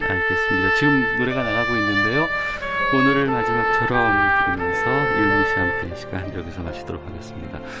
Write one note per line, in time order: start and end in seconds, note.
0.00 1.29 A4
1.29 2.60 D5
2.60 3.25 C#5
3.26 3.91 A4
3.91 4.57 G4
4.57 5.85 A4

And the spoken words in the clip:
알겠습니다. 지금 노래가 나가고 있는데요. 오늘을 마지막처럼 들으면서 이은미 씨와 함께 시간 여기서 마치도록 하겠습니다.